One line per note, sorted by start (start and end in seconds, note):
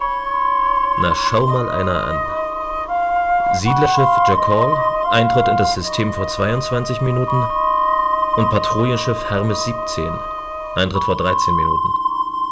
0.00 1.43 C#5
1.46 2.87 D#5
2.87 3.59 F5
3.62 3.97 F#5
3.97 4.33 F5
4.34 5.04 D#5
5.04 5.76 F5
5.81 10.82 D#5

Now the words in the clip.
Na, schau mal einer an. Siedlerschiff Jackal, Eintritt in das System vor 22 Minuten und Patrouillenschiff Hermes 17, Eintritt vor 13 Minuten.